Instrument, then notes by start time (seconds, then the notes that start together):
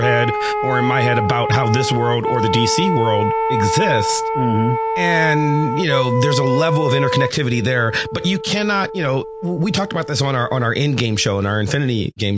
saxophone
0.00 G#4
2.20 A4
5.87 B4
7.30 A4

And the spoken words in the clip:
head or in my head about how this world or the DC world exists. hmm And, you know, there's a level of interconnectivity there, but you cannot, you know, we talked about this on our, on our end game show and our Infinity game,